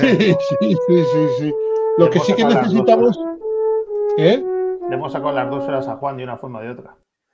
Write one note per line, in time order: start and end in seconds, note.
0.00 0.24 B4
0.25 0.72 C#5
0.72 1.44 B4
1.47 2.18 A4
2.18 2.40 B4
2.40 2.64 G#4
2.65 3.13 F#4
3.14 3.38 E4
3.40 3.86 A4
3.86 4.34 G#4
4.34 4.80 F#4
4.80 5.04 F4
5.06 6.02 C#4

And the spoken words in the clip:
Sí, sí, sí, sí, sí. Lo que sí que necesitamos. ¿Eh? Le hemos sacado las dos horas a Juan de una forma o de otra.